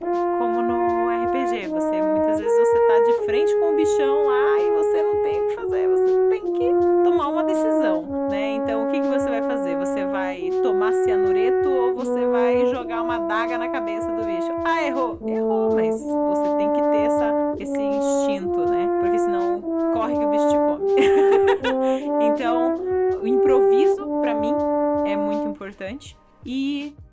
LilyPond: \new Staff \with { instrumentName = "horn" } { \time 4/4 \tempo 4 = 75 f'2 dis'4 ais'4 | gis'2. fis'4 | f'4 dis'4 cis'2~ | cis'4 fis'2 b4 |
e'2. a4 | d'2 cis'4 f'4~ | f'8 e'8 d'4 g'4 c'8 d'8 | e'8 fis'8 g'4 d'2 | }